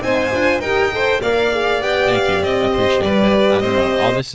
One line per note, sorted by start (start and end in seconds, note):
0.00 0.30 C4
0.00 0.30 D#4
0.00 0.60 C5
0.00 0.60 G#5
0.32 0.59 D4
0.32 0.62 F4
0.59 1.19 D#4
0.59 0.92 G4
0.59 0.91 A#4
0.59 1.20 G5
0.92 1.22 A4
0.92 1.21 C5
1.21 1.81 A#3
1.21 1.52 A#4
1.21 2.71 D5
1.21 1.82 F5
1.52 1.80 G#4
1.80 2.41 B3
1.80 4.20 G4
1.80 2.12 G5
2.13 2.43 F5
2.42 3.02 C4
2.42 3.02 D#5
2.73 3.03 C5
3.02 3.60 G3
3.02 3.62 B4
3.02 3.58 D5
3.58 4.20 C4
3.58 4.20 C5
3.58 4.19 D#5